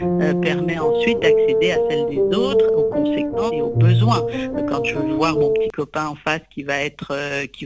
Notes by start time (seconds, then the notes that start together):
0.00 F3
0.80 A#3
1.21 A3
1.72 A#3
2.15 G3
2.50 A3
2.91 D4
3.32 A#3
3.74 A#2
4.13 A#3
4.32 C4
4.53 D4
4.73 A#3
4.94 D#4
5.33 A3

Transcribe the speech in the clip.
euh, permet ensuite d'accéder à celles des autres, aux conséquences et aux besoins. Euh, quand je veux voir mon petit copain en face qui va être euh, qui